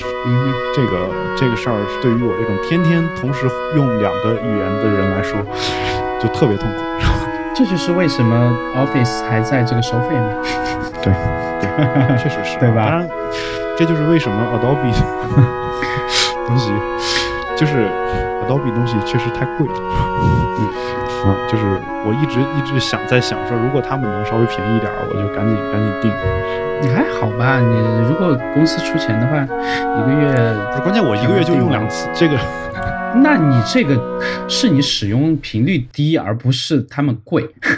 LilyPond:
<<
  \new Staff \with { instrumentName = "flute" } { \time 4/4 \tempo 4 = 55 dis''4 cis''2 dis''4 | e''4 fis''4 gis''2 | fis''2 e''2~ | e''4 fis''4 gis''2 |
fis''4 gis''4 ais''4 gis''4~ | gis''4 fis''2 e''4~ | e''4 dis''4 e''4 fis''8 e''8 | dis''4 cis''2 b'4 | }
  \new Staff \with { instrumentName = "oboe" } { \time 4/4 b'4 ais'8 b'8 cis''4 b'8 dis''8 | cis''4 b'2 cis''4~ | cis''4 b'8 fis'8 gis'2 | b'2 dis''4 cis''4~ |
cis''4 b'4 ais'4 dis''4 | cis''2 c''4 cis''4~ | cis''4 b'8 ais'8 gis'4 fis'4~ | fis'4 gis'4 fis'8 e'8 dis'4 | }
  \new Staff \with { instrumentName = "clarinet" } { \time 4/4 fis'2.~ fis'8 b'8 | gis'4 fis'4 e'2~ | e'4 dis'4 b2 | gis'4 fis'2 f'4 |
fis'4 f'4 fis'2 | e'4 fis'4 gis'2 | fis'2 e'4 cis'4 | b2 ais4 fis4 | }
  \new Staff \with { instrumentName = "bassoon" } { \time 4/4 b4 fis8 gis8 ais8 fis8 b4 | cis'4 dis'4 e'8 dis'8 cis'8 b8 | a4 b4 e2 | e'4 dis'4 b2 |
ais4 gis4 fis4 b4 | cis'4 dis'4 gis4 cis'4 | ais4 b4 cis'4 ais4 | b4 e4 fis4 b,4 | }
>>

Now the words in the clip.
嗯哼，这个这个事儿是对于我这种天天同时用两个语言的。人来说，就特别痛苦，这就是为什么 Office 还在这个收费嘛？对对，确实是，对吧？当然，这就是为什么 Adobe 东西。就是 Adobe 东西确实太贵了，是吧？嗯啊，就是我一直一直想在想说，如果他们能稍微便宜一点，我就赶紧赶紧订。还好吧，你如果公司出钱的话，一个月不是关键，我一个月就用两次，这个。那你这个是你使用频率低，而不是他们贵。